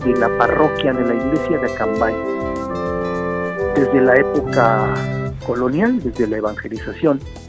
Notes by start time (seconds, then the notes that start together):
0.00 G3 G4 B4 D5
0.91 C4 C5 E5
1.34 B3
1.79 A3 C4 E4
2.22 G3
2.68 F3 A4 D5
3.54 G3 B3 G4
4.43 C3 G3 E5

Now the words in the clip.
la parroquia, de la iglesia de Acambay, desde la época colonial, desde la evangelización.